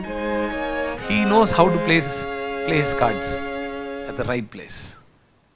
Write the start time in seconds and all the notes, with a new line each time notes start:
0.00 G#3 D#4 C5 G#5
0.50 A#3 C#5
0.96 C4 G#4 D#5 F#5
1.43 G#3 C5 F5
1.93 C#4 C#5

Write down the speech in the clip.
He knows how to place, place cards at the right place.